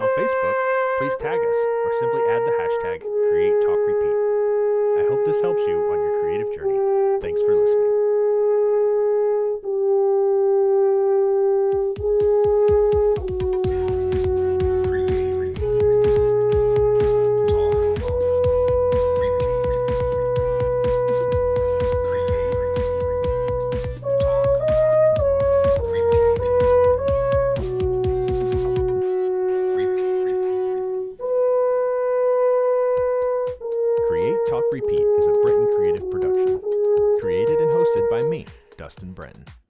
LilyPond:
\new Staff \with { instrumentName = "horn" } { \time 4/4 \tempo 4 = 50 c''4 ais'4. gis'4.~ | gis'4. g'8 gis'2 | g'2 gis'4 fis'4~ | fis'4 gis'2 b'4~ |
b'1 | cis''8 dis''8 cis''8 ais'8 b'8 cis''8 fis'4~ | fis'2 b'2 | ais'4 gis'4 fis'8 gis'8 ais'4 | }